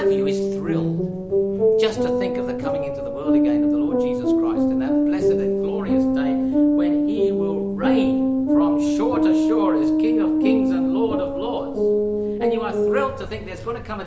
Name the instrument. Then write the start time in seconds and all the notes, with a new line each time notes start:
tuba
0.00 G3
0.65 E3
0.97 F#3
1.30 G3
1.58 A3
1.96 B3
2.61 C#4
3.24 D4
3.91 B3
4.23 E4
4.54 C4
4.86 D4
5.20 G3
5.87 C4
6.52 D4
7.15 G3
7.82 C4
8.46 D4
9.12 D#4
10.42 C4
11.10 C#4
11.75 G#3
12.40 A#3
12.71 G#3